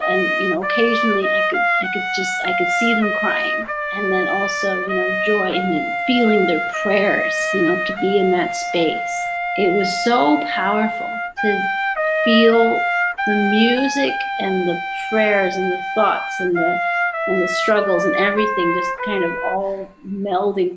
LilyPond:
\new Staff \with { instrumentName = "trumpet" } { \time 4/4 \tempo 4 = 98 dis''4 d''4 dis''8 f''8 fis''4 | f''4 dis''4 d''2 | dis''4 f''2 dis''4~ | dis''4 f''2.~ |
f''2~ f''8 g''4 dis''8~ | dis''8 f''4 g''4 gis''8 g''4~ | g''2. f''4 | e''4 d''4 c''4 b'4 | }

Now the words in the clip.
And you know occasionally i could i could just i could see them crying. And then also you know joy and then feeling their prayers you know to be in that space. It was so powerful to feel the music and the prayers and the thoughts and the and the struggles and everything just kind of all melding